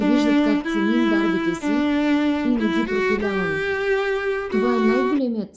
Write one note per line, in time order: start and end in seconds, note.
0.00 0.64 D4
0.64 1.61 E4
1.61 2.57 D4
2.59 2.87 E4
2.87 3.19 F#4
3.21 4.50 G4
4.50 5.15 F#4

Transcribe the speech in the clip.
виждат как ценим дарбите си и не ги пропиляваме. Това е най-големият